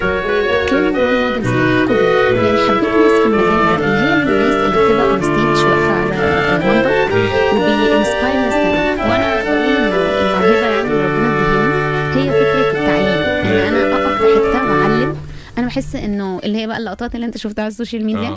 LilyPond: <<
  \new Staff \with { instrumentName = "oboe" } { \time 4/4 \tempo 4 = 127 cis''2 dis''4 b'4 | dis''4 e''4 cis''4 d''4 | f''4 e''2 d''4~ | d''4 f''4 g''8 a''8 ais''4~ |
ais''2 a''4 g''4 | fis''4 e''2 d''4~ | d''2 e''4 fis''4~ | fis''4 e''4. d''4. | }
  \new Staff \with { instrumentName = "clarinet" } { \time 4/4 ais'8 b'8 cis''8 ais'8 b'4 fis'4 | b'2 a'2~ | a'4 ais'4 a'8 g'8 f'4~ | f'4 a'4 c''4 ais'8 c''8 |
d''2. e''4 | d''2 cis''4 a'4~ | a'2 cis''4 d''4~ | d''8 cis''8 b'4 a'2 | }
  \new Staff \with { instrumentName = "cello" } { \time 4/4 fis'2. dis'4 | fis'4 e'2 a4 | d'2 cis'4 a4~ | a4 d'4 e'8 fis'8 g'4 |
d'4 g'4. fis'8 e'8 a'8~ | a'4 b'4 a'8 g'8 fis'4~ | fis'2 a'2 | d'2 cis'4 fis'4 | }
  \new Staff \with { instrumentName = "tuba" } { \time 4/4 fis8 gis8 ais8 fis8 b4 b,4 | a4 gis4 a4 f8 e8 | d4 g4 a4 d4~ | d4 d'4 ais8 a8 g8 a8 |
ais8 a8 ais8 c'8 d'4 cis'4 | d'4 g4 a4 d4~ | d2 a4 d'8 cis'8 | b8 a8 g4 a4 d4 | }
>>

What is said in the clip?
كانوا role models ليا قدوة مم. يعني حبيت ناس في المجال ده اللي هي الناس اللي بتبقى on stage واقفة على آه، منبر. وب inspire ناس تانية وأنا بقول إنه الموهبة يعني اللي ربنا ادهاني هي فكرة التعليم إن مم. أنا أقف في حتة وأعلم أنا بحس إنه اللي هي بقى اللقطات اللي أنت شفتها على ال social media آه.